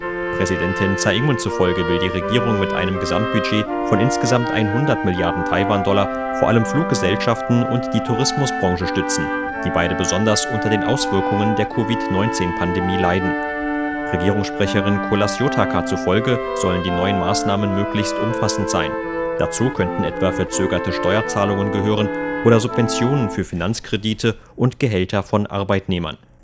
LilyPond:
<<
  \new Staff \with { instrumentName = "flute" } { \time 4/4 \tempo 4 = 82 c''2 d''2 | dis''4 f''4 g''4. f''8 | e''4 d''4 e''4 fis''4 | g''2 fis''4 g''4 |
a''4. g''8 fis''2 | d''4 e''2 f''4 | e''8 d''8 c''4 b'4 a'8 b'8 | c''4 b'8 a'8 b'4 a'4 | }
  \new Staff \with { instrumentName = "oboe" } { \time 4/4 a'2 ais'4 b'4 | c''4 ais'2 g'4~ | g'2. a'4 | g'4 a'2 b'4 |
a'1 | g'2 c''2 | b'4. a'4 gis'8 a'8 gis'8 | a'2 gis'4 e'4 | }
  \new Staff \with { instrumentName = "clarinet" } { \time 4/4 f'2. g'4~ | g'4 f'4 dis'4 d'4 | c'4 g4 c'2 | d'4 a4 d'2 |
e'2 d'2~ | d'4 c'4 g'4 c'8 d'8 | e'2~ e'8. d'16 c'8 d'8 | e'8 f'8 b8 c'8 d'4 c'4 | }
  \new Staff \with { instrumentName = "bassoon" } { \time 4/4 f2 ais4 g4 | c'4 d'4 dis'4 b4 | c'4 b4 c'4 a4 | b4 cis'4 d'4 b4 |
cis'4 a4 d'4 d4 | g4 c4 c'8 b8 a4 | gis4 a4 e4 f4 | c8 d8 e2 a,4 | }
>>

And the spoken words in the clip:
Präsidentin Tsai Ing-wen zufolge will die Regierung mit einem Gesamtbudget von insgesamt 100 Milliarden Taiwan-Dollar vor allem Fluggesellschaften und die Tourismusbranche stützen, die beide besonders unter den Auswirkungen der Covid-19-Pandemie leiden Regierungssprecherin Kolas Yotaka zufolge sollen die neuen Maßnahmen möglichst umfassend sein. Dazu könnten etwa verzögerte Steuerzahlungen gehören oder Subventionen für Finanzkredite und Gehälter von Arbeitnehmern.